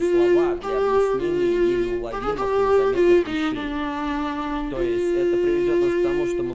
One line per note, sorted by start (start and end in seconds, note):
0.00 0.58 F4
0.62 1.19 G4
1.19 2.08 F4
2.12 2.21 G4
2.21 2.36 G#4
2.37 2.94 G4
2.94 3.23 F4
3.26 3.55 D#4
3.55 4.73 D4
4.76 6.53 F4